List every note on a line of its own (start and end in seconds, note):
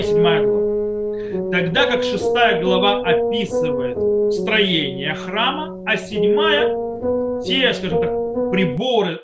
0.01 1.30 G#3
1.30 1.74 F#3
1.75 2.19 B3
2.21 2.64 A#3
2.64 3.05 B3
3.05 3.48 A#3
3.51 3.94 B3
3.95 4.35 G#3
4.35 6.10 F#3
6.13 6.57 G#3
6.57 7.01 A#3
7.01 7.45 B3
7.45 7.89 F#3
7.90 8.34 A#3
8.34 8.77 B3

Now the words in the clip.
и седьмая глава. Тогда как шестая глава описывает строение храма, а седьмая те, скажем так, приборы